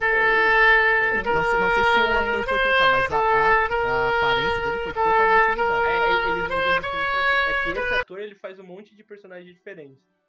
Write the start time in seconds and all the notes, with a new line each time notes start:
0.00 A4
1.24 A#4
2.47 C5
3.10 A4
3.69 A#4
4.95 A4
5.57 A#4
6.49 C5
6.82 C#5
7.75 B4